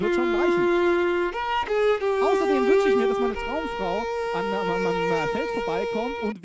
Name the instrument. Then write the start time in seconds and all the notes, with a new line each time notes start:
violin
0.00 F4
1.32 A#4
1.68 G#4
2.00 G4
3.34 A#4